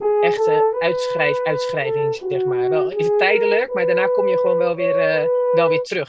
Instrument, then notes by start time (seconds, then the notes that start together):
horn
0.00 G#4
0.37 A4
0.73 B4
1.81 A4
2.21 F#4
2.92 G#4
3.27 A#4
3.68 B4
4.76 C#5
5.12 B4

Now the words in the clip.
echte uitschrijf, uitschrijving, zeg maar. Wel even tijdelijk, maar daarna kom je gewoon wel weer, uh, wel weer terug.